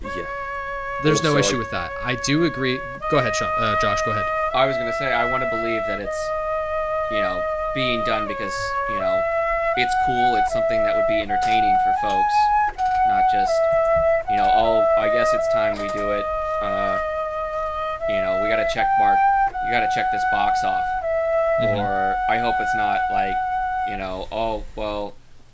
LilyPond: \new Staff \with { instrumentName = "flute" } { \time 4/4 \tempo 4 = 80 cis''1 | dis''2 e''2 | dis''2. cis''4 | e''4 fis''4 e''4 fis''4 |
gis''4 fis''4 e''4 fis''8 e''8 | dis''8 e''8 dis''2. | e''4 g''4 fis''2 | e''4 fis''2. | }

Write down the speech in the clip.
yeah, There's no issue with that. I do agree. Go ahead, Sean. Uh, Josh. Go ahead. I was gonna say I want to believe that it's, you know, being done because you know, it's cool. It's something that would be entertaining for folks, not just, you know, oh, I guess it's time we do it. Uh, you know, we got to check mark. You got to check this box off, Mhm. or I hope it's not like, you know, oh well,